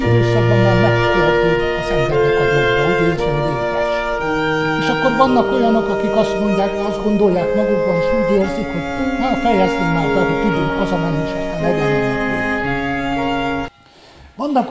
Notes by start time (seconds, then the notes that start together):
0.00 A#2 F4 A#4 D5
1.05 A#3
1.59 D#5
2.09 A3 C5 F5
3.16 A#3 A#4 D5
4.19 D#3 D#4 G5
5.25 G3 D#5
7.35 G#3 G#4 C5
8.40 C#4 F5
8.96 C4
9.46 A#3 A#4
10.00 G#3
10.52 F#3 D#5
11.57 G#3 C4 G#4
12.61 C#3 C#4 F5
13.16 A#4